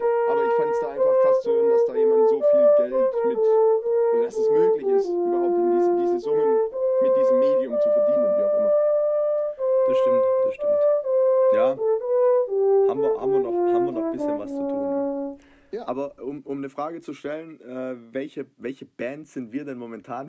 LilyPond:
\new Staff \with { instrumentName = "horn" } { \time 4/4 \tempo 4 = 125 ais'2 c''4 ais'4 | a'4 d''4 c''8 ais'8 a'4 | ais'4 a'4 g'8 f'4.~ | f'4 a'4 c''2 |
d''1 | c''2 d''4 c''4~ | c''8 a'8 b'4 g'4 a'8 g'8 | f'4 e'8 d'8 cis'2 | }